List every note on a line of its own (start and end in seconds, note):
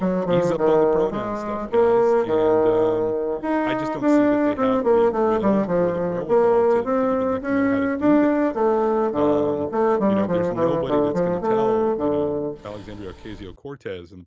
0.00 0.25 F#3
0.25 0.54 F3
0.57 1.10 D#3
1.10 1.67 G#3
1.71 2.25 A#3
2.25 3.40 D#3
3.42 3.99 D#4
4.00 4.56 D4
4.56 4.83 C4
4.83 5.11 A#3
5.11 5.40 A3
5.41 5.66 G3
5.66 6.23 F3
6.28 6.83 A#3
6.83 7.41 C4
7.41 7.98 C#4
7.99 8.54 D4
8.54 9.11 A3
9.11 9.68 D3
9.71 9.99 A3
9.99 10.27 G3
10.27 10.54 F3
10.54 10.82 E3
10.87 11.12 D3
11.12 11.40 F3
11.40 11.97 A3
11.97 12.54 D3